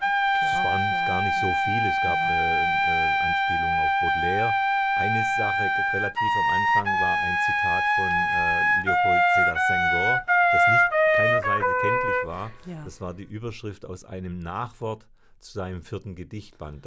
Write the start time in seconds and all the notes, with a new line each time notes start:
0.00 G5
6.15 A#5
6.84 G#5
8.85 F5
9.54 F#5
10.27 F5
10.91 D#5
11.42 C#5
11.60 B4